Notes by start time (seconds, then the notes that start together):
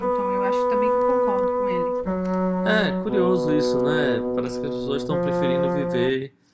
0.00 B3
2.05 F#3
3.06 B2
5.08 F3